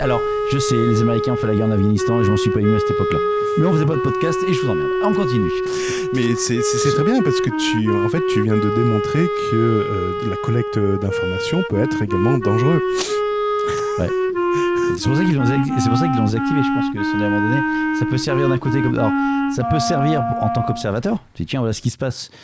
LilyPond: \new Staff \with { instrumentName = "clarinet" } { \time 4/4 \tempo 4 = 92 gis'2. fis'4 | gis'2 fis'2~ | fis'2 gis'4 fis'8 dis'8 | f'8 fis'8 gis'2.~ |
gis'4 ais'4 dis'8 f'8 fis'4 | gis'4. fis'8 f'4 dis'8 cis'8 | c'4 cis'4 dis'2 | f'8 dis'8 cis'4 ais2 | }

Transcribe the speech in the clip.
Alors, je sais, les Américains ont fait la guerre en Afghanistan et je m'en suis pas ému à cette époque-là. Mais on faisait pas de podcast et je vous emmerde. On continue. Mais c'est- très bien parce que tu, en fait, tu viens de démontrer que euh, la collecte d'informations peut être également dangereux. C'est pour ça qu'ils l'ont désacti- c'est pour ça qu'ils l'ont désactivé. Je pense que sont à un moment donné, ça peut servir d'un côté comme alors ça peut servir en tant qu'observateur. Tu dis tiens voilà ce qui se passe.